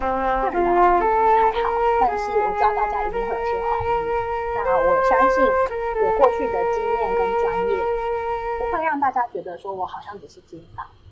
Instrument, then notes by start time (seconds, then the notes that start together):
flute
0.00 C4
0.53 F4
1.00 A4
1.54 A#4
2.07 G#4
3.12 A#4
4.64 C5
5.69 A#4
5.94 A4
6.20 A#4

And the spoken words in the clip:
困扰还好，但是我知道大家一定会有些怀疑。那我相信我过去的经验跟专业，不会让大家觉得说我好像只是街坊。